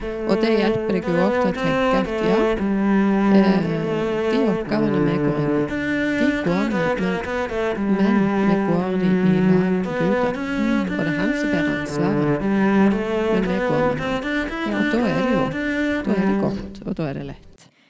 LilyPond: \new Staff \with { instrumentName = "cello" } { \time 4/4 \tempo 4 = 116 a2 b4 c'4 | a4 g2 a4~ | a4 d2 d'4~ | d'8 cis'8 b8 ais8 b8 a8 g4~ |
g4 fis2 b4 | cis'4 d'2 d4 | g4 a4 b4 c'8 d'8 | e'8 d'8 c'4 d'4 g4 | }